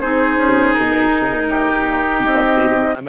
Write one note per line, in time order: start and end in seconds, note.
0.00 0.36 C4
0.00 2.95 D#4
0.00 1.48 G#4
0.00 0.73 C5
0.36 0.73 C#4
0.73 2.25 D#4
0.73 2.21 A#4
1.49 2.95 G4
2.22 2.95 C4
2.22 2.95 D#5